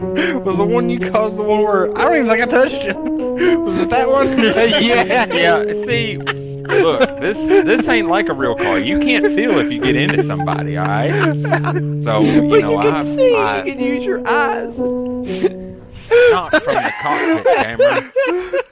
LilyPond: \new Staff \with { instrumentName = "tuba" } { \time 4/4 \tempo 4 = 122 fis4 f4 fis4 gis4 | ais4 b8 cis'8 dis'8 b8 e'4 | ais8 c'8 cis'4 fis4 gis4 | cis2 cis'4 dis'4 |
e'4 cis'4 d'2 | d1~ | d4 d'2 cis'4 | b4 ais4 b4 fis4 | }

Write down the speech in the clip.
Was the one you caused the one where I don't even think I touched him? Was it that one? yeah, yeah. See, look, this this ain't like a real car. You can't feel if you get into somebody. All right. So you but know, you can I, see, I you can use your eyes. not from the cockpit camera.